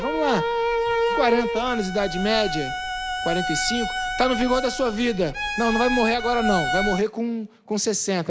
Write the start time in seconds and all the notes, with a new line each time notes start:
0.00 A#4
1.65 F#5
5.33 G#5
6.19 F#5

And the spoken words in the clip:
Vamos lá, 40 anos, idade média, 45, está no vigor da sua vida. Não, não vai morrer agora não, vai morrer com, com 60.